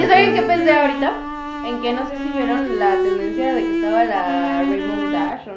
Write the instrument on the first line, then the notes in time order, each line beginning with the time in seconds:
viola
0.01 A4
0.53 E4
0.80 C#4
1.05 D4
2.12 C#4
2.65 F#4
3.20 E4
4.13 D4
4.23 C#4
4.77 D4